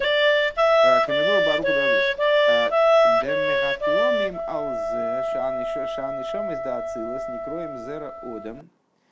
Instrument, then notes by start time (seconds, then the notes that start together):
clarinet
0.00 D5
0.56 E5
1.08 D5
1.62 C#5
2.17 D5
2.70 E5
3.25 C#5
3.80 D5
4.30 E5